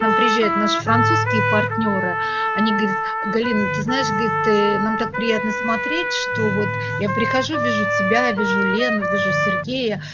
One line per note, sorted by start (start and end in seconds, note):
0.00 0.41 A4
0.41 0.84 E4
0.86 1.25 A4
1.25 1.68 B4
1.70 3.41 A4
3.42 3.85 B4
3.87 5.12 A4
5.12 7.05 B4
7.06 7.49 C5
7.53 8.36 D5
8.36 8.78 A#4
8.78 8.99 D#5
9.00 9.64 D5